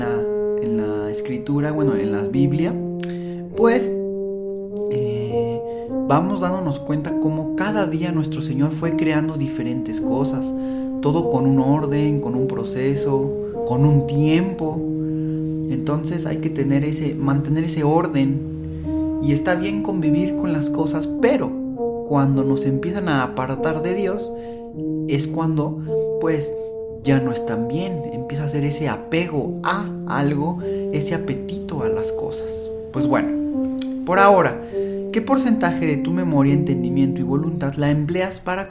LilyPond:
\new Staff \with { instrumentName = "tuba" } { \time 4/4 \tempo 4 = 51 gis4. g8 f4 g4 | gis8 ais8 c'8 cis'8 dis'8 dis4 dis'8~ | dis'8 c'4 ais8 gis8 g8 gis8 ais8~ | ais8 dis2.~ dis8 |
dis'4 d'4 c'8 ais8 gis4 | ais4 dis4 a4 ais4~ | ais4 f4 g4 a4 | d'8 c'8 ais8 g8 c'4 f4 | }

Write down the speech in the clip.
la, en la escritura, bueno, en la Biblia, pues vamos dándonos cuenta cómo cada día nuestro Señor fue creando diferentes cosas, todo con un orden, con un proceso, con un tiempo. Entonces hay que tener ese, mantener ese orden y está bien convivir con las cosas, pero cuando nos empiezan a apartar de Dios es cuando pues ya no están bien, empieza a ser ese apego a algo, ese apetito a las cosas. Pues bueno, por ahora ¿Qué porcentaje de tu memoria, entendimiento y voluntad la empleas para